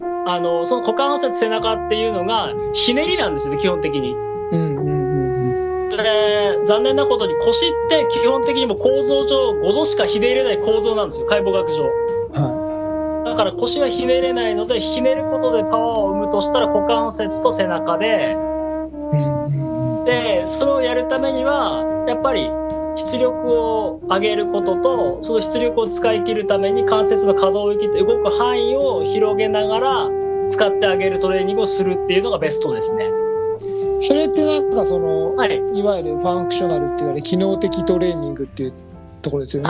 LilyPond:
\new Staff \with { instrumentName = "horn" } { \time 4/4 \tempo 4 = 50 f'2 gis'2 | fis'4 gis'4 ais'4~ ais'16 gis'8.~ | gis'4~ gis'16 ais'4 dis'4 f'8.~ | f'16 dis'4 d'4 dis'4. d'16~ |
d'16 dis'2.~ dis'8. | f'4 dis'8 f'8 g'4 gis'4 | g'2. a'4 | g'2 f'4 e'4 | }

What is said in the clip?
あのその股関節背中っていうのがひねりなんですよね基本的に。うんうんうんで 残念なことに腰って基本的にも構造上5度しかひねれない構造なんですよ解剖学上。うんはい。だから腰はひねれないのでひねることでパワーを生むとしたら股関節と背中で。うんうん。でそれをやるためにはやっぱり出力を上げることとその出力を使い切るために関節の可動域って動く範囲を広げながら使ってあげるトレーニングをするっていうのがベストですね。それってなんかそのはい、いわゆるファンクショナルって言われる機能的トレーニングっていうところですよね。